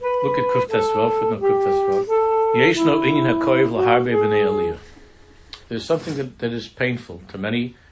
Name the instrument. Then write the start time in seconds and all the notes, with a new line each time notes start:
saxophone
0.00 B4
0.68 A4
1.38 G4
2.06 A4
2.72 E4
3.72 F#4
4.09 G#4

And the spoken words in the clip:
Look at Kuf Tesvav, footnote Kuf Tesvav. Yesh no inyan hakoyev laharbe b'nei aliyah. There's something that, that is painful to many